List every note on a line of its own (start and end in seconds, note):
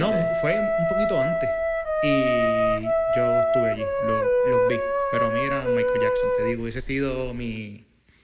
0.00 1.85 E5
1.85 2.78 D#5
2.82 3.76 E5
3.77 4.22 C#5
4.22 4.69 B4
4.69 5.62 C#5
5.63 6.57 B4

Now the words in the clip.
No, fue un poquito antes. Y yo estuve allí, lo- los vi. Pero a mí era Michael Jackson, te digo, ese ha sido mi...